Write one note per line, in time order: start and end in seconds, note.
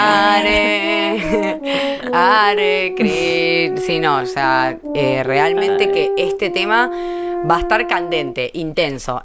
0.01 0.78 D#4
0.78 1.18 E4
1.20 1.58 D#4
1.58 1.98 C#4
2.01 2.40 B3
2.40 2.80 G#4
2.80 4.38 F#4
4.38 4.78 E4
4.83 5.22 D4
5.22 6.41 G4
6.41 8.37 F4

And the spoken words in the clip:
are, are, cre- Sí, no, o sea, eh, realmente Ay. que este tema va a estar candente, intenso.